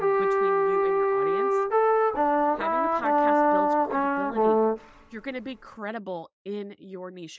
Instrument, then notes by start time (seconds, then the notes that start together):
trombone
0.00 G4
1.70 A4
2.15 D4
2.60 E4
3.03 D4
3.91 C#4
4.33 A3